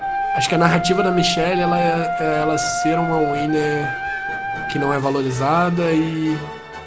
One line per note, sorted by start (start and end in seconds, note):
0.00 0.48 G5
0.48 1.48 F5
1.49 1.97 G5
1.97 3.47 F5
3.47 4.97 G5